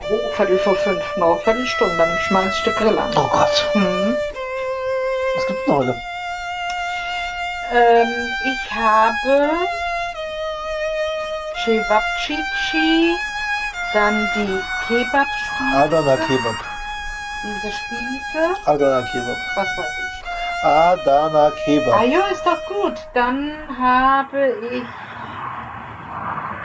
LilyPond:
\new Staff \with { instrumentName = "violin" } { \time 4/4 \tempo 4 = 83 d''2 e''2 | d''2 c''2 | f''2. g''4 | gis''4 f''4 dis''2 |
f''4 g''4 gis''4 f''4 | fis''4 gis''4 ais''4 gis''4~ | gis''2 fis''2 | f''4 dis''2. | }